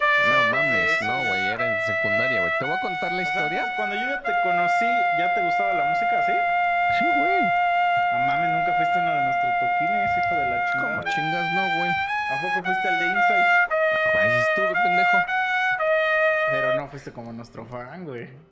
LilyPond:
\new Staff \with { instrumentName = "trumpet" } { \time 4/4 \tempo 4 = 114 d''4 e''4 fis''4 e''4~ | e''4 fis''2. | f''1~ | f''1~ |
f''1~ | f''4 g''2 gis''4 | fis''4 f''4 dis''2 | f''4 fis''4 dis''2 | }